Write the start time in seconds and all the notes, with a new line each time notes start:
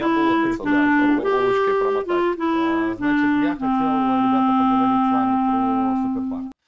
0.00 E4
0.63 D4
1.21 G4
2.05 F4
2.36 E4
2.98 D4
3.57 C4